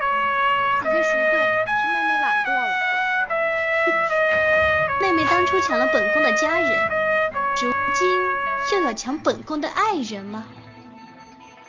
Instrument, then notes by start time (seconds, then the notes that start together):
trumpet
0.00 C#5
0.84 D#5
1.66 G#5
2.45 F#5
3.28 E5
4.09 D#5
4.87 C#5
5.69 D#5
6.48 E5
6.89 D#5
7.34 C#5